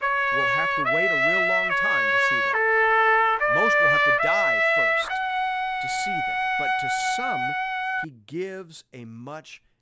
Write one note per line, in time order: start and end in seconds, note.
0.01 0.85 C#5
0.85 1.69 E5
1.69 2.54 C#5
2.54 3.38 A4
3.40 4.19 D5
4.19 5.03 E5
5.09 8.04 F#5